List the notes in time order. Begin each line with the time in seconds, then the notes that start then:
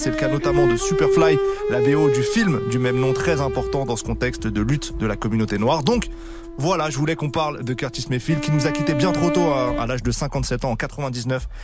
0.00 D#4
0.41 F4
0.79 G4
1.56 G#4
2.39 G4
3.97 E4
8.28 D4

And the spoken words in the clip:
C'est le cas notamment de Superfly, la BO du film du même nom très important dans ce contexte de lutte de la communauté noire. Donc, voilà, je voulais qu'on parle de Curtis Mayfield qui nous a quitté bien trop tôt à, à l'âge de 57 ans en 99.